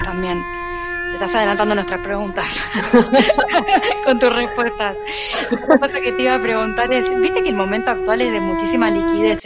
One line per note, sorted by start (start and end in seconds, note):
0.00 2.35 F4
2.36 5.88 G#4
5.88 8.21 F#4
8.21 9.39 E4